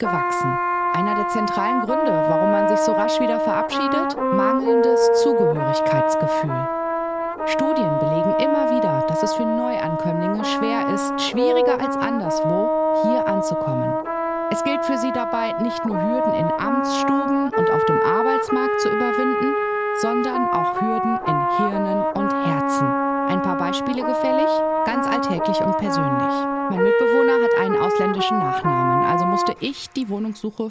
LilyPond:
\new Staff \with { instrumentName = "trombone" } { \time 4/4 \tempo 4 = 65 f'2 dis'2 | cis'8 c'8 ais4 dis'4 e'4 | dis'2.~ dis'16 cis'8.~ | cis'16 b8 cis'8 dis'2 e'8.~ |
e'4~ e'16 dis'8. cis'4 a'4 | gis'2 f'8 fis'8 f'8 dis'8 | cis'2 dis'4 cis'8 dis'8 | cis'4 ais'4 gis'8 fis'8 f'4 | }